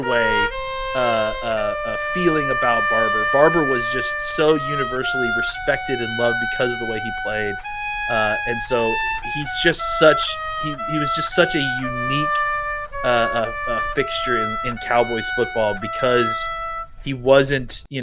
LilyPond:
\new Staff \with { instrumentName = "oboe" } { \time 4/4 \tempo 4 = 114 ais'4 c''2 d''4~ | d''1~ | d''8 dis''4 f''4 fis''4.~ | fis''2~ fis''8 gis''4.~ |
gis''8 a''4 gis''8 fis''8 e''4 dis''8~ | dis''8 e''4 fis''4 d''4.~ | d''8 cis''4 d''4 e''4. | fis''2 e''2 | }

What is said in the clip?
way uh, uh, uh, feeling about Barber. Barber was just so universally respected and loved because of the way he played, uh, and so he's just such he he was just such a unique uh, uh, fixture in, in Cowboys football because he wasn't you